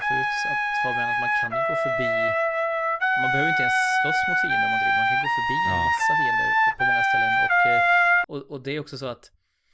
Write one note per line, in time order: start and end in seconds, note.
0.00 1.50 G#5
1.50 3.00 E5
3.00 4.49 F#5
4.49 5.24 G5
5.24 5.99 A#5
5.99 6.74 A5
6.78 7.49 G5
7.49 8.24 F5